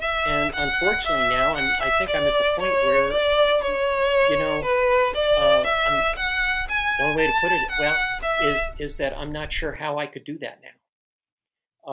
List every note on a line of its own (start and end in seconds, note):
0.00 0.51 E5
0.53 1.04 F#5
1.05 1.54 E5
1.54 1.80 F#5
1.80 2.06 E5
2.07 2.59 D5
2.59 3.10 C#5
3.10 3.61 D5
3.62 4.62 C#5
4.62 5.13 B4
5.14 5.64 D5
5.64 6.15 E5
6.16 6.67 F#5
6.69 7.17 G#5
7.17 7.68 A5
7.68 8.19 F#5
8.22 8.73 E5